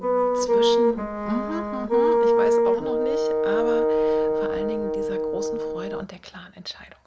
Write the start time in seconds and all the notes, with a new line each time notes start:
0.00 B3
0.46 A#3
0.96 G#3
1.88 A#3
2.79 D#3